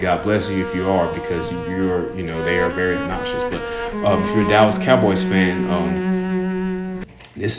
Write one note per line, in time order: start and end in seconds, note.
0.00 2.32 A#3
2.32 2.71 B3
2.71 3.10 C#4
3.13 3.52 B3
3.53 3.91 A#3
3.91 4.68 G#3
4.68 7.01 F#3